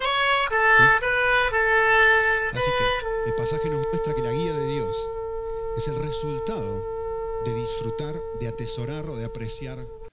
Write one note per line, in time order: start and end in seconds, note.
0.00 0.50 C#5
0.50 1.00 A4
1.01 1.51 B4
1.51 2.52 A4
2.55 3.02 B4
3.02 10.08 A4